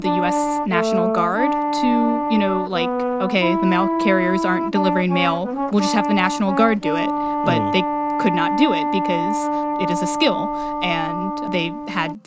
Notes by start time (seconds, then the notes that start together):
0.00 D4
0.67 A3
1.34 D4
2.71 B3
3.37 E4
4.70 D4
5.05 C#4
5.41 B3
5.53 C#4
5.74 D4
6.42 C#4
6.78 D4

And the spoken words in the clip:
the us national guard to you know like okay the mail carriers aren't delivering mail. We'll just have the national guard do it. But they could not do it because it is a skill and they had